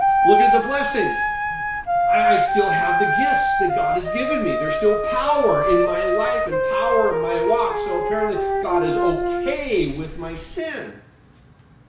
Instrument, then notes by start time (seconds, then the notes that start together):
flute
0.00 G5
0.59 G#5
1.86 F5
2.46 G5
3.68 F5
4.02 D#5
5.24 D5
5.86 D#5
6.50 C5
7.10 A#4
7.69 G#4
8.33 G4
8.66 F4